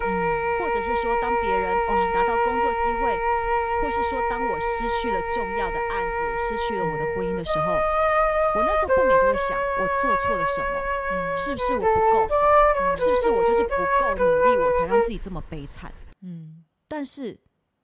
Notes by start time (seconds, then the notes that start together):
0.00 A#4
7.45 D#5
8.88 C5
9.33 C#5
11.57 B4
11.81 A4
12.29 D5
12.74 C#5
12.98 B4
13.21 A#4
13.69 C#5
14.17 B4
14.89 A#4